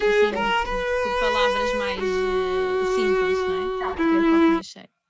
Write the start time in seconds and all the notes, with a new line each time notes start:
0.00 G#4
0.35 A#4
0.65 B4
1.99 F#4
3.97 E4